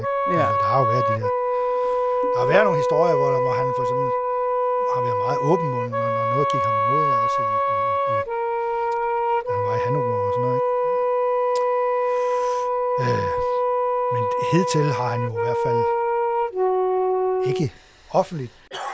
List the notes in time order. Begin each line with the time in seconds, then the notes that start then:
0.00 C#5
1.19 B4
5.90 C#5
8.25 A#4
9.44 B4
15.32 A#4
16.50 F#4